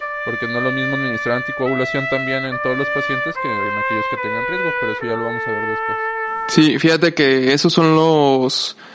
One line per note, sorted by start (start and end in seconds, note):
0.00 1.64 D5
1.64 2.48 E5
2.50 3.34 D5
3.35 4.16 C5
4.16 5.00 B4
5.00 6.67 A4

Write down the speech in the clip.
porque no es lo mismo administrar anticoagulación también en todos los pacientes que en aquellos que tengan riesgo, pero eso ya lo vamos a ver después. Sí, fíjate que esos son los